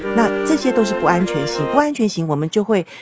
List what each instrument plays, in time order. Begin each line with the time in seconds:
0.00 bassoon G3, cello D4, violin G4, clarinet A#4
0.59 bassoon A3, cello C4, violin F4, clarinet C5
1.22 cello A#3, bassoon A#3, clarinet D5
1.53 cello C4, clarinet D#5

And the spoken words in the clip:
那这些都是不安全型。不安全型，我们就会